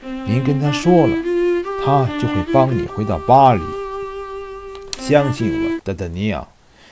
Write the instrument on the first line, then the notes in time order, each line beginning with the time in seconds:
viola
0.02 C4
0.64 D4
0.83 E4
1.23 F4
1.64 G4
2.06 D4
2.46 E4
2.69 F4
2.87 G4
4.97 C4
5.16 D4
5.38 E4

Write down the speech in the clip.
您跟他说了，他就会帮你回到巴黎。相信我，德德尼奥。